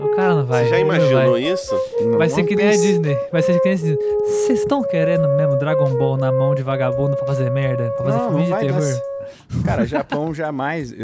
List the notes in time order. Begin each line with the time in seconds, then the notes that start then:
0.00 G#4
0.49 A#4
0.94 C5
1.42 C#5
1.67 C5
1.92 A#4
2.35 G#4
3.04 C#5
3.31 C5
3.78 G#4
4.74 C#5
5.66 C5
5.90 A#4
6.15 C5
6.64 C#5